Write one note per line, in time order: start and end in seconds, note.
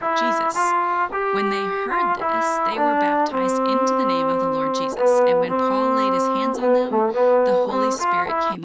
0.01 0.54 E4
0.54 1.09 F4
1.12 1.90 G4
1.90 2.17 F4
2.20 2.75 E4
2.76 3.31 D4
3.31 4.96 C4
4.97 5.48 B3
5.48 6.58 C4
6.60 6.88 B3
6.90 7.13 A3
7.13 7.68 B3
7.70 7.98 C4
7.98 8.26 F4
8.27 8.55 E4